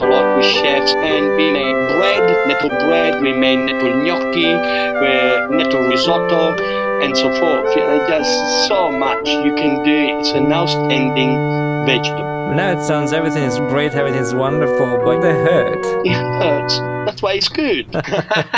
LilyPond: <<
  \new Staff \with { instrumentName = "trumpet" } { \time 4/4 \tempo 4 = 112 g'4 d''2 e''4 | f''4 g''4 e''2~ | e''16 g''4 f''4 e''4 d''8.~ | d''4~ d''16 e''4 fis''4 g''8.~ |
g''16 e''4 fis''2~ fis''8.~ | fis''1~ | fis''2. d''4 | cis''2 b'2 | }
  \new Staff \with { instrumentName = "horn" } { \time 4/4 d'4 g'4 b'4 c''4~ | c''4 d''4 c''2~ | c''16 d''2 c''4.~ c''16~ | c''16 b'4 c''2 b'8.~ |
b'16 a'2.~ a'8.~ | a'1~ | a'4 b'4 fis'2 | g'4 fis'2. | }
  \new Staff \with { instrumentName = "trombone" } { \time 4/4 b4 d'4 g'2 | a'4 g'2.~ | g'2.~ g'16 a'8.~ | a'16 g'2 a'4 d'8.~ |
d'16 e'4 d'2~ d'8.~ | d'1~ | d'2 cis'4 b4~ | b4. ais8 d'2 | }
  \new Staff \with { instrumentName = "tuba" } { \time 4/4 g4 b4 g4 c'8 b8 | a4 b4 c'2~ | c'16 b2 c'4 f8.~ | f16 g4 c'4 a4 b8.~ |
b16 cis'4 d'2 d8.~ | d1 | d'4 b4 ais4 b4 | e4 fis4 b,2 | }
>>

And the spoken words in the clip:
a lot with chefs, and we made bread, nettle bread. We made nettle gnocchi, uh, nettle risotto, and so forth. You know, just so much you can do. It's an outstanding vegetable. Now it sounds everything is great, everything is wonderful, but they hurt. It hurts. That's why it's good.